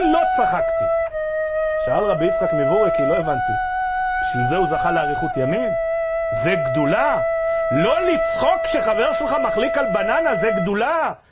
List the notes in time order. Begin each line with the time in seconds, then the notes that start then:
0.00 F#5
0.55 E5
1.10 D#5
2.16 E5
3.22 F#5
5.32 E5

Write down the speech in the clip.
לא צחקתי. שאל רבי יצחק מבורקי, לא הבנתי. בשביל זה הוא זכה לאריכות ימים? זה גדולה? לא לצחוק כשחבר שלך מחליק על בננה זה גדולה.